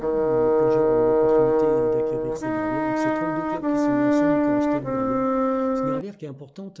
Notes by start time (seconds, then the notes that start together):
0.00 D#3
2.41 D#4
3.61 D4
4.83 C4